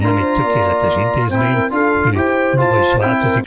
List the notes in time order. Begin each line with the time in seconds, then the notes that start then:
0.00 D4 F4 A#4 A#5
0.19 C5
0.41 A#3 D5
1.29 C4 E4 C5 G5
1.53 A#4
1.70 D4 F4 A4 F5
2.15 E4 G4 C5 G5
2.57 F4 A5
3.00 C4 E4 G5
3.21 A#4